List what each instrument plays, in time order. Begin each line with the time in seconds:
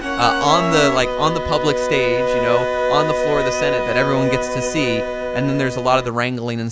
0.00 cello A#3, viola C#4, violin C#5 F#5
0.47 violin E5
0.99 cello B3, viola F#4, violin B4 D#5